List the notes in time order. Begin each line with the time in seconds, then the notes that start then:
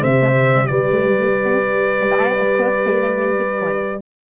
0.00 C3 G4 C5 E5
0.66 G3 B4 D5